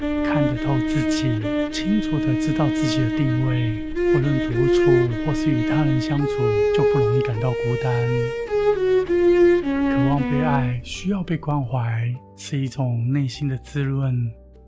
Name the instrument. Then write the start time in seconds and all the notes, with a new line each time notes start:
viola
0.00 D4
0.55 D#4
1.42 D4
1.70 D#4
3.95 F4
4.23 D#4
4.52 F4
5.09 D#4
6.19 G#4
7.34 A#4
8.48 G#4
8.76 F#4
9.07 F4
9.62 C#4
10.16 B3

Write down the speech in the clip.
看得透自己，清楚的知道自己的定位，不论独处或是与他人相处，就不容易感到孤单。渴望被爱，需要被关怀，是一种内心的滋润，